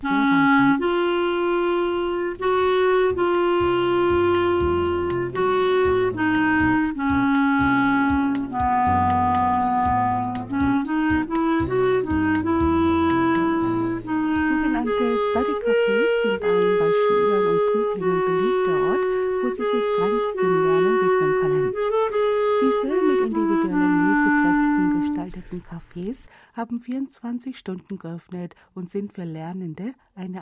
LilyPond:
\new Staff \with { instrumentName = "clarinet" } { \time 4/4 \tempo 4 = 76 cis'4 f'2 fis'4 | f'2~ f'8. fis'4 dis'16~ | dis'8. cis'2 b4~ b16~ | b4~ b16 cis'8 dis'8 e'8 fis'8 dis'8 e'16~ |
e'4.~ e'16 dis'4 gis'4 ais'16~ | ais'8. gis'2 fis'4~ fis'16~ | fis'8. gis'4 fis'4.~ fis'16 gis'16 a'16 | gis'4 fis'8 e'8 d'2 | }